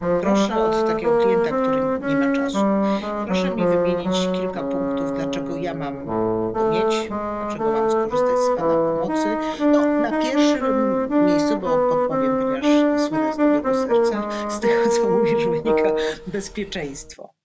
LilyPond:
\new Staff \with { instrumentName = "bassoon" } { \time 4/4 \tempo 4 = 119 f8 g8 a4 ais4 c'4 | cis'4 g4 gis8 fis8 f4 | fis4 cis2. | a,4 a4 gis4 a4 |
b4 e4 dis'4 d'4 | dis'8 d'8 c'4 d'4 b4 | c'4 d'4 dis'8 d'8 c'8 ais8 | gis4 ais2 dis4 | }